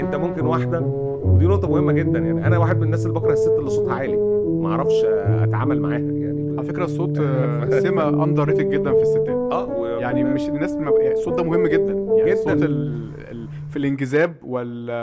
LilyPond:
\new Staff \with { instrumentName = "tuba" } { \time 4/4 \tempo 4 = 149 fis4 b,4 cis4 fis,4 | d4 e4 a,2 | a4 gis8 fis8 gis4 e4 | a4 a,4 d2~ |
d2. g4 | d4 g4 a4 b4 | cis'4 d'2 a4 | b8 a8 g4 a4 d4 | }